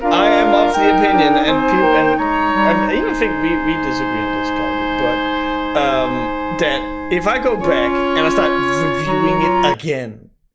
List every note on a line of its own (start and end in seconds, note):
0.00 0.74 D4
0.00 0.73 F4
0.00 1.45 A#4
0.00 0.72 F5
0.72 7.60 D#4
0.72 1.11 D#4
0.72 1.44 G5
1.11 1.45 D4
1.45 1.80 C4
1.45 2.17 C5
1.45 1.82 G#5
1.80 2.16 A#3
1.80 2.18 G5
2.17 2.53 G#3
2.17 2.89 C#5
2.17 2.90 A#5
2.53 2.89 G3
2.89 7.59 G#3
2.89 7.59 C5
2.89 9.04 G#5
7.59 9.03 C#4
7.59 9.05 F4
7.59 9.74 C#5
9.05 9.74 F#3
9.05 9.38 F#4
9.05 9.74 A#5
9.38 9.74 F4